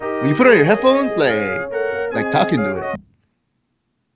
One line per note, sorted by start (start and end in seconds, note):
0.00 0.42 D#4
0.00 0.42 G4
0.00 0.41 A#4
0.00 1.26 D#5
0.42 0.64 G#3
0.42 1.70 G#4
0.42 0.63 C5
0.63 0.85 A#3
0.63 0.84 C#5
0.85 1.06 C4
0.85 1.27 D#5
1.09 1.29 G#3
1.27 1.70 C#4
1.27 2.14 C#5
1.27 1.70 F5
1.70 1.91 A3
1.70 2.13 A#4
1.70 2.10 F#5
1.92 2.11 A#3
2.10 2.53 C4
2.10 2.75 G#4
2.10 2.55 D#5
2.10 2.53 G#5
2.55 2.95 C#4
2.55 2.95 C#5
2.55 2.77 F5
2.75 2.95 F#4
2.75 2.95 D#5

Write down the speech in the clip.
when you put on your headphones, like like talking to it.